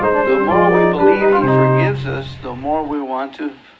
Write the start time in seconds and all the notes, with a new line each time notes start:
0.00 G#3 D#4 C5
0.13 D4
0.25 G3 C4
0.47 F3 F4 G#4 D5
0.73 D#4
0.95 G3 D4 G4 B4
1.20 D#4
1.31 F4
1.40 C3 D#4 C5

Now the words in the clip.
the more we believe He forgives us, the more we want to